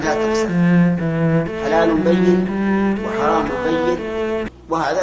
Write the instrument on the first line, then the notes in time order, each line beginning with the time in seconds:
cello
0.02 A3
0.48 F3
0.99 E3
1.46 A3
1.97 F#3
2.47 G3
2.96 A3
3.47 B3
3.97 A3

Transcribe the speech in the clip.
ثلاثة اقسام حلال بين وحرام بين وهذا